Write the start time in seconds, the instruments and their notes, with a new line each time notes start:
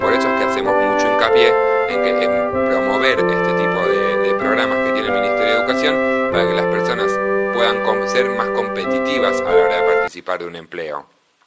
0.00 tuba C4, trombone E4, horn G4, trumpet C5
0.64 tuba B3, trombone D4, trumpet D5
1.24 tuba A3, trombone A4, horn C5, trumpet F5
1.89 tuba B3, trombone G4, horn D5
2.51 tuba C4, horn C5, trumpet E5
3.15 tuba F3, trombone A4, trumpet D5
3.80 tuba G3, trombone G4, horn B4
4.39 tuba C4, horn C5, trumpet E5
5.05 tuba B3, horn D5, trumpet F5
5.68 tuba C4, horn C5, trumpet E5
6.31 tuba F3, trombone A4, trumpet D5
6.94 tuba G3, trombone G4, horn B4
8.82 tuba C4, horn C5, trumpet E5
9.14 tuba B3
9.46 tuba A3, trombone A4, trumpet F5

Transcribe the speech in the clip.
Por eso es que hacemos mucho hincapié en, que, en promover este tipo de programas que tiene el Ministerio de Educación para que las personas puedan ser más competitivas a la hora de participar de un empleo